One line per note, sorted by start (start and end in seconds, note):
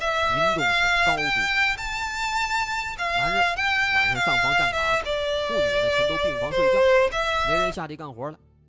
0.00 0.58 E5
0.58 1.17 F5
1.17 1.76 G5
1.77 2.96 A5
2.98 3.56 F5
3.56 4.15 G5
4.15 4.72 F5
4.72 5.02 E5
5.05 6.51 D5
6.51 7.10 C5
7.12 7.71 E5